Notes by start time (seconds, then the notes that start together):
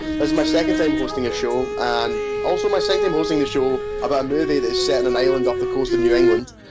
0.00 D#4
1.08 G#4
4.30 F#4
5.89 F4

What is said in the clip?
This is my second time hosting a show, and also my second time hosting the show about a movie that is set on an island off the coast of New England.